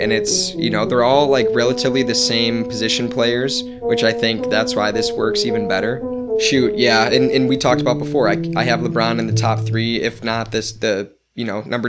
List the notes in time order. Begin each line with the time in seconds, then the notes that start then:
0.00 G#3
0.29 F#3
0.54 E3
0.84 F#3
1.11 G#3
1.37 A3
1.64 B3
3.81 A#3
4.37 B3
4.92 A#3
5.20 G#3
5.47 A#3
6.00 B3
6.27 A3
6.55 G#3
7.08 A3
7.68 D3
8.20 E3
9.29 A2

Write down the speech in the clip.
And it's, you know, they're all like relatively the same position players, which I think that's why this works even better. Shoot, yeah, and, and we talked about before. I, I have LeBron in the top three, if not this the you know number